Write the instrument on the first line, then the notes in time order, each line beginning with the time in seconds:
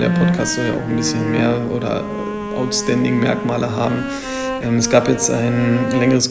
cello
0.00 F3
0.37 D#4
0.76 D#3
1.50 G#3
3.85 C#4
4.22 C4
4.64 A#3
5.42 C4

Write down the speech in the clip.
der Podcast soll ja auch ein bisschen mehr oder äh, outstanding Merkmale haben. Ähm, es gab jetzt ein längeres